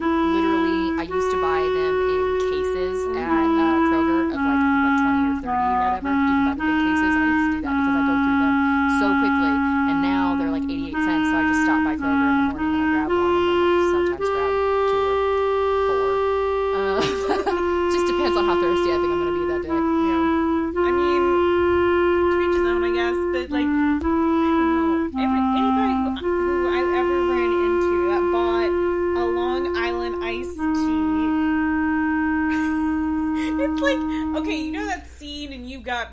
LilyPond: \new Staff \with { instrumentName = "clarinet" } { \time 4/4 \tempo 4 = 55 e'4 fis'2 e'4 | cis'4 b8 cis'8 dis'4 cis'4~ | cis'2 dis'4 cis'8 dis'8 | f'4 g'2. |
f'2 e'4 f'4~ | f'4. d'8 e'4 c'4 | f'1 | dis'1 | }